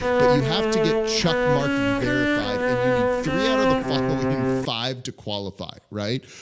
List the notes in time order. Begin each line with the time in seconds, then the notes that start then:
0.01 B3
0.39 A3
1.24 B3
1.61 C#4
2.05 D4
2.43 B3
3.26 C4
3.82 C3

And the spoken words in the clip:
but you have to get chuck mark verified, and you need three out of the following five to qualify, right?